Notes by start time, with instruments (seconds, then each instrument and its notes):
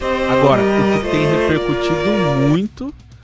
0.00 cello C4, viola G4, violin C5 D#5
0.50 cello G3, violin A#4
1.01 cello A3, viola F4, violin C5
1.52 cello A#3, violin A#4 D5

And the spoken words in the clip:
Agora, o que tem repercutido muito